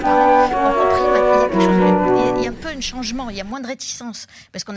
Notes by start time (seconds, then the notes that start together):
0.00 B3 D4 B4 G5
0.47 A#3 C#5 F#5
0.53 C#4
0.74 F#4 E5
0.97 B3 D5
1.26 B4
1.47 F#3 E4 A#4 C#5
1.76 D4 B4
2.01 B2 F#4